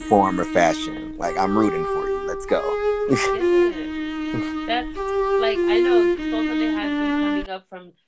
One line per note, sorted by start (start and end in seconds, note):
0.00 1.22 D#4
1.24 2.48 G4
2.48 3.10 G#4
3.10 3.40 G4
3.40 3.71 F4
3.71 4.94 D#4
4.95 5.54 G4
5.54 6.16 F4
6.18 6.80 D#4
6.81 7.43 D4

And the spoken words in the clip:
form or fashion. Like I'm rooting for you. Let's go. yes. That's like I know the Soul Sunday has been coming up from